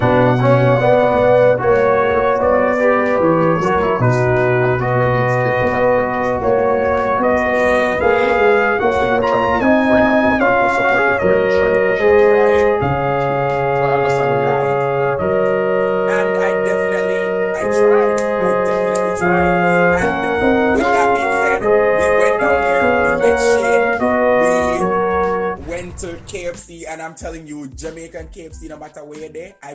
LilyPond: <<
  \new Staff \with { instrumentName = "trumpet" } { \time 4/4 \tempo 4 = 75 fis''2 cis''4 d''4 | cis''4 b'4 dis''2 | cis''4 dis''4 f''4 fis''8 ais''8 | gis''4 f''4 dis''2 |
f''2. dis''4~ | dis''1 | f''4 fis''4 f''4 dis''4 | f''4 fis''8 f''8 dis''4 cis''4 | }
  \new Staff \with { instrumentName = "horn" } { \time 4/4 b'8 cis''8 d''4 cis''4. b'8~ | b'8 ais'8 fis'4 b'2 | cis''4 b'2 cis''4 | dis''4 cis''2 c''4 |
cis''1~ | cis''2 c''2 | cis''8 c''8 ais'4 gis'8 ais'8 c''4 | cis''2 b'4 ais'4 | }
  \new Staff \with { instrumentName = "trombone" } { \time 4/4 d'8 cis'8 b4 fis'4. g'8~ | g'8 fis'16 e'16 dis'4 fis'2~ | fis'2 gis'4 fis'8 f'8 | dis'4 f'8 fis'16 gis'16 ais'4 gis'4~ |
gis'2. ais'4~ | ais'2 gis'2~ | gis'4 cis'8 dis'8 f'8 fis'8 gis'4~ | gis'4 ais'4 fis'2 | }
  \new Staff \with { instrumentName = "tuba" } { \time 4/4 b,4 b4 ais4 b4 | e8 fis8 b,2 b4 | ais4 b4 ais8 gis8 ais4 | c'4 cis'4 fis4 gis4 |
cis2. fis4~ | fis2 gis4 fis4 | f4 ais8 c'8 cis'4 gis4 | cis'8 b8 ais4 b4 fis4 | }
>>